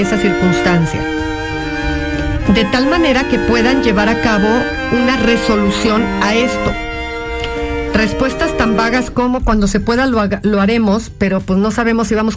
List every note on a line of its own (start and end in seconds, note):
0.00 0.79 D4
0.00 0.79 F4
0.00 2.38 A#4
0.00 0.80 F5
0.80 3.18 D#4
0.80 1.61 D#4
0.80 2.38 G5
1.61 2.40 D4
2.40 3.18 C4
2.40 3.18 C5
2.40 3.96 G#5
3.18 3.95 D4
3.18 3.96 F4
3.18 4.75 A#4
3.95 4.35 D#4
3.95 7.51 D#4
3.95 5.53 G5
4.35 4.74 D4
4.75 5.15 C4
4.75 5.94 C5
5.15 5.54 A#3
5.53 5.92 G#3
5.53 7.90 F5
5.92 6.32 G3
5.92 6.32 A#4
6.32 6.75 G#3
6.32 6.71 C5
6.73 8.30 A#3
6.73 9.10 A#4
7.53 8.28 D4
7.92 9.10 D#5
8.28 9.09 D#3
8.28 9.07 G4